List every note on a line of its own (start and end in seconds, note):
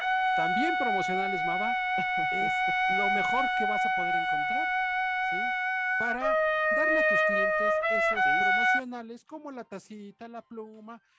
0.00 6.20 F#5
6.21 7.81 D#5
7.81 8.14 E5
8.15 8.80 F#5